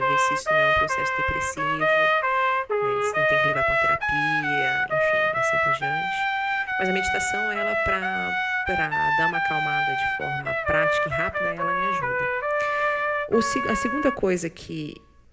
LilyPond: \new Staff \with { instrumentName = "trumpet" } { \time 4/4 \tempo 4 = 135 c''4 dis''4 c''4. cis''8 | dis''4 c''4 gis'4 dis''4 | e''4 gis''4 fis''4 dis''4 | e''4 g''2 fis''4~ |
fis''4 e''4 fis''4. g''8 | a''4 g''2 fis''8 e''8 | d''4 e''8 d''8 cis''4 b'4 | d''2 cis''2 | }